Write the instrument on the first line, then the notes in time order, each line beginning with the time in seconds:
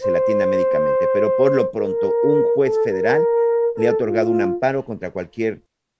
horn
0.00 C5
1.75 A#4
2.64 A4
2.90 A#4
3.75 A4
4.05 F4